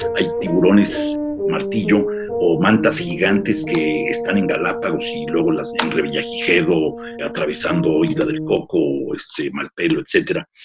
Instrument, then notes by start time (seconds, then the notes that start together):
tuba
0.00 A#3
0.45 D#4
0.93 D4
1.37 G3
1.83 G#3
2.28 A#3
2.70 D#3
2.98 F3
3.22 G3
3.43 D#3
3.64 A#3
7.67 D#4
8.12 D#3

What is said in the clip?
Hay tiburones martillo o mantas gigantes que están en Galápagos y luego las en Revillagigedo, atravesando Isla del Coco, este, Malpelo, etcétera.